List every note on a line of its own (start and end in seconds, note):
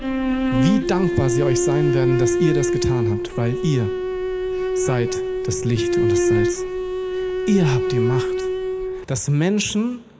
0.00 0.81 C4
0.81 3.28 F4
3.30 5.76 F#4
5.76 6.55 F4
6.55 9.01 F#4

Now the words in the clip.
wie dankbar sie euch sein werden, dass ihr das getan habt, weil ihr seid das Licht und das Salz. Ihr habt die Macht, dass Menschen